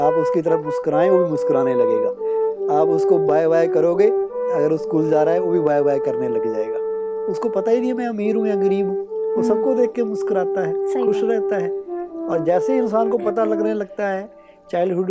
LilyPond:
\new Staff \with { instrumentName = "horn" } { \time 4/4 \tempo 4 = 139 b'4 a'8 b'8 c''4 b'4~ | b'4 a'4 g'2 | fis'4 g'4 b'4 a'4~ | a'1~ |
a'2. g'4~ | g'4 a'2 g'4~ | g'2.~ g'8 f'8 | e'4 a'4 g'8 f'8 e'4 | }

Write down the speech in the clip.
आप उसकी तरफ़ मुस्कुराएँ वो भी मुस्कुराने लगेगा। आप उसको बाय बाय करोगे अगर वो स्कूल जा रहा है वो भी बाय बाय करने लग जाएगा। उसको पता ही नहीं है मैं अमीर हूँ या गरीब हूँ। वो हम्म। सबको देख के मुस्कुराता है खुश रहता है। और जैसे ही इंसान को पता लगने लगता है चाइल्डहुड